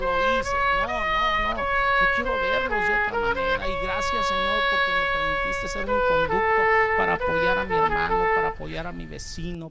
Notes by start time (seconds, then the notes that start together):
0.00 C5
0.44 C#5
0.87 D#5
1.56 C#5
2.24 C5
2.69 G#4
3.12 A#4
3.34 C5
3.61 C#5
5.87 B4
6.28 A4
7.20 B4
7.69 A4
7.89 G#4
8.09 A4